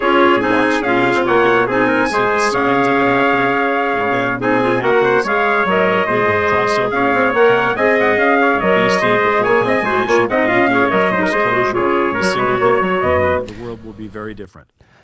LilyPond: <<
  \new Staff \with { instrumentName = "trumpet" } { \time 4/4 \tempo 4 = 143 cis''4 gis''4 f''4 fis''4 | gis''2 f''2~ | f''2~ f''8 gis''4 fis''8~ | fis''8 f''4 dis''2~ dis''8~ |
dis''8 f''4 fis''4 gis''8 fis''8 f''8~ | f''8 dis''2 gis''4.~ | gis''8 fis''8 f''4 dis''2 | cis''2. dis''4 | }
  \new Staff \with { instrumentName = "trumpet" } { \time 4/4 gis'2. cis''4 | gis'8 ais'8 c''4 cis''2~ | cis''2~ cis''8 gis'4 ais'8 | c''8 cis''2 c''4.~ |
c''8 cis''2 dis''4. | cis''4. c''4 cis''8 dis''8 c''8 | cis''8 dis''4 cis''4 c''16 ais'16 c''4 | gis'4 ais'8 b'8 cis''4. b'8 | }
  \new Staff \with { instrumentName = "clarinet" } { \time 4/4 f'4 dis'4 f'2 | dis'4 gis'2.~ | gis'2~ gis'8 dis'8 f'8 fis'8~ | fis'8 gis'4 ais'4 gis'4.~ |
gis'4. ais'4 gis'4.~ | gis'8 ais'4 gis'2 fis'8 | f'8 dis'8 f'8 gis'8 ais'8 dis'8 gis'8 fis'8 | f'4 fis'2. | }
  \new Staff \with { instrumentName = "bassoon" } { \time 4/4 cis'4 c'4 cis'8. c'16 ais4 | c'4 gis4 cis'2~ | cis'4. cis4 c'4 ais8~ | ais8 gis4 fis4 gis4.~ |
gis8 cis'8 c'8 ais4 c'4 cis'8~ | cis'8 fis4 gis4 ais8 c'8 gis8 | ais8 c'8 cis'4 fis4 gis4 | cis4 fis8 gis8 ais8 fis8 b4 | }
>>